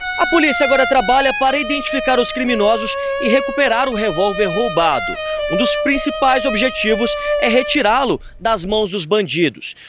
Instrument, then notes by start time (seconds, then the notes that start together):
violin
0.00 F#5
0.46 F5
0.98 F#5
1.20 G#5
1.46 D#5
2.46 C#5
3.91 D#5
4.91 F5
5.15 D#5
5.39 D5
5.91 D#5
6.88 D5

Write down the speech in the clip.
A polícia agora trabalha para identificar os criminosos e recuperar o revólver roubado. Um dos principais objetivos é retirá-lo das mãos dos bandidos.